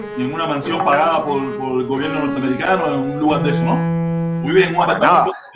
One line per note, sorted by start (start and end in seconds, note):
0.00 0.65 G#3
0.68 1.31 F#3
1.31 1.96 G#3
2.00 2.63 C#4
2.63 3.28 B3
3.29 5.25 E3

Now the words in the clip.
ni en una mansión pagada por, por el gobierno norteamericano, en un lugar de eso, ¿no? Tú vives en un apartamento.